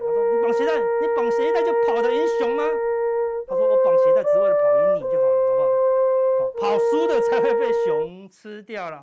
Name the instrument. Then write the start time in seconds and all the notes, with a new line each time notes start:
horn
0.00 A#4
3.48 C5
4.23 D5
5.01 C5
6.54 A#4